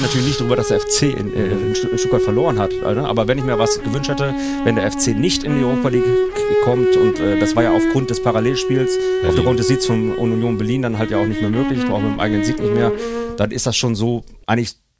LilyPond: \new Staff \with { instrumentName = "viola" } { \time 4/4 \tempo 4 = 143 gis'2. fis'4~ | fis'1 | gis'4 cis'2.~ | cis'4 b4 fis'4 gis'4 |
fis'4 dis'4 e'4 fis'4~ | fis'1~ | fis'2 dis'8 e'8 dis'8 cis'8 | b8 cis'8 dis'4 gis4 ais4 | }